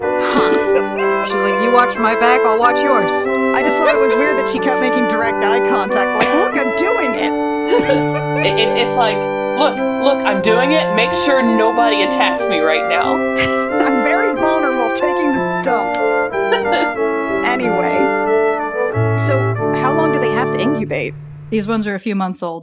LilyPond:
<<
  \new Staff \with { instrumentName = "trumpet" } { \time 4/4 \tempo 4 = 92 b'4. c''8 d''4 c''4 | d''4 e''4 c''4 d''4 | b'4 d''4 e''4 fis''4~ | fis''4 g''2. |
a''2. g''8 f''8 | e''4 f''4 g''4 a''4 | f''4 g''8 f''8 e''4 f''4 | e''8 d''8 e''4 d''2 | }
  \new Staff \with { instrumentName = "horn" } { \time 4/4 fis'4 g'4 b'4 a'4 | g'2 a'2 | g'4 b'4 a'2~ | a'4 b'2 c''4~ |
c''2 d''2 | c''1 | d''8 c''8 ais'4 e'4 a'4~ | a'4. g'8 fis'2 | }
  \new Staff \with { instrumentName = "trombone" } { \time 4/4 d'4. e'8 f'4 e'4 | d'4 c'8 d'8 e'4 d'4~ | d'4 fis'4 e'4 d'4~ | d'2. e'4 |
f'2. g'4~ | g'4 a'4 g'4 f'8 e'8 | d'4 e'8 d'8 cis'4 d'4~ | d'8. b16 cis'4 a2 | }
  \new Staff \with { instrumentName = "tuba" } { \time 4/4 b8 a8 g2 a4 | b4 c'8 b8 a8 g8 fis4 | g4 b4 cis'4 d'4 | d4 g2 c'4 |
f4 f'8 e'8 d'8 c'8 ais4 | c'4 d'4 e'4 f'8 f8 | ais8 a8 g8 ais8 a8 g8 f8 g8 | a4 a,4 d2 | }
>>